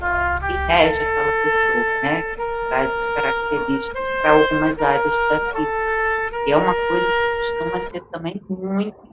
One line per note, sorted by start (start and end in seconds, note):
0.00 0.39 F4
0.41 0.80 G4
0.82 2.38 A4
2.38 3.94 A#4
3.94 4.73 C5
4.77 5.54 A#4
5.54 6.31 A4
6.31 7.89 A#4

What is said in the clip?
que rege aquela pessoa, né? traz as características para algumas áreas da vida. E é uma coisa que costuma ser também muito